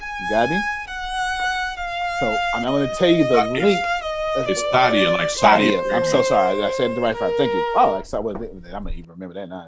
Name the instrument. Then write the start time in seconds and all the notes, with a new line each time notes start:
violin
0.00 G#5
0.87 F#5
1.76 F5
2.66 D#5
3.59 F5
4.01 D#5
4.45 D5
5.36 C5
7.12 A#4